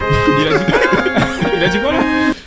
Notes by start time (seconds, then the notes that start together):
0.00 G#3 G#4 C5 D#5
0.45 C#4 C#5 F5
0.95 C4
1.39 A#3 A#4 G5
1.88 C4 D#4 C5 G#5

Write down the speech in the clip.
Il a dit quoi là? Il a dit quoi là?